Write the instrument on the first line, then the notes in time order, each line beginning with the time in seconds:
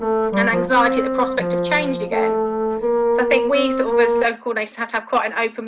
bassoon
0.00 A3
0.31 G3
0.50 F3
0.69 C4
1.38 F3
2.09 A3
2.80 A#3
3.51 C4
3.89 A#3